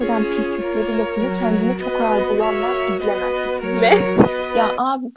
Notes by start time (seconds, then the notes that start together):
0.00 C#4 F4 G#4 C#5
0.59 A#3 A#4
1.18 F#3 F#4
1.79 B3 B4 D#5
2.39 A#3 C#5 E5
2.98 B3 B4 D#5
3.58 F#3 A#4 C#5
4.18 B3 B4 D#5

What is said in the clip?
eden pislikleri lafını kendine çok ağır bulanlar izlemez. Ne? Ya abi